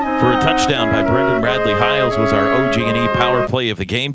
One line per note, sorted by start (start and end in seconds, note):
0.00 0.73 C4
0.00 0.71 D#4
0.00 0.69 D#5
0.00 0.35 G#5
0.35 0.70 F#5
0.73 1.43 C#4
0.73 1.07 E4
0.73 1.04 G#4
0.73 1.43 E5
1.04 1.41 F#4
1.04 1.39 A#4
1.42 2.10 G#3
1.42 3.11 G#4
1.42 2.09 C5
1.42 2.10 D#5
2.09 2.79 C#4
2.09 2.78 C#5
2.09 2.79 E5
2.78 3.47 G#3
2.78 3.47 C5
2.78 3.47 D#5
3.11 3.45 F#4